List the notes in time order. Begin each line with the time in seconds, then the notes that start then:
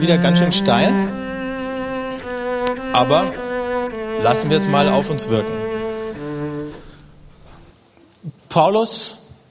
0.00 F3
0.52 G3
1.08 C4
2.22 B3
2.76 C4
3.35 B3
3.90 A3
4.46 G3
5.02 A3
6.15 D3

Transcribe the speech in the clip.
wieder ganz schön steil, aber lassen wir es mal auf uns wirken. Paulus